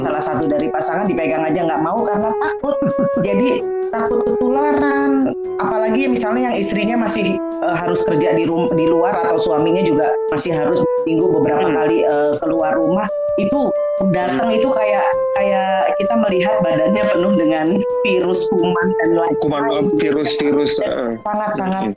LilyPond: \new Staff \with { instrumentName = "horn" } { \time 4/4 \tempo 4 = 92 fis'2. gis'4 | cis''4 b'8 fis'8 gis'2 | fis'2 e'2 | a'4 b'4 a'2 |
b'4 a'2 cis''4 | d''2 c''2 | d''4 c''2 b'4 | a'2 gis'4 a'4 | }